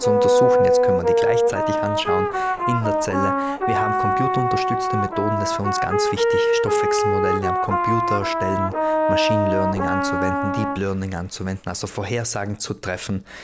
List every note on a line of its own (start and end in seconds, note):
0.00 1.02 B3
1.02 1.53 A#3
1.54 2.05 D#4
2.05 2.30 G#4
2.32 2.58 F#4
2.58 2.82 F4
2.82 3.08 D#4
3.11 3.60 C#4
3.60 5.11 F#4
5.11 5.62 E4
5.64 5.89 F#4
5.90 6.15 G#4
6.17 6.67 A#4
6.67 7.42 G#4
7.42 7.67 F#4
7.70 8.21 F4
8.21 8.72 E4
8.73 9.76 D#4
9.78 10.80 C#4